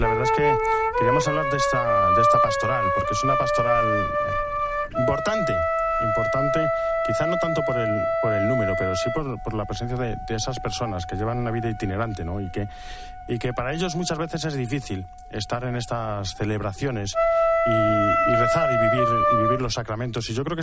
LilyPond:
\new Staff \with { instrumentName = "flute" } { \time 4/4 \tempo 4 = 98 a'4. b'8 cis''4 d''4 | cis''4 d''2. | e''1~ | e''2. fis''4~ |
fis''1~ | fis''1~ | fis''1 | e''2. d''4 | }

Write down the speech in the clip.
la verdad es que queríamos hablar de esta, de esta pastoral, porque es una pastoral eh, importante, importante, quizá no tanto por el, por el número, pero sí por, por la presencia de, de, esas personas que llevan una vida itinerante, ¿no? Y que, y que para ellos muchas veces es difícil estar en estas celebraciones y, y, rezar y vivir, y vivir los sacramentos. Y yo creo que